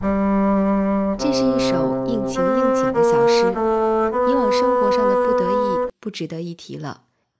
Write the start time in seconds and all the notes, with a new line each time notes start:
0.01 G3
1.17 C3
2.34 C4
2.93 A#3
3.54 A3
4.11 B3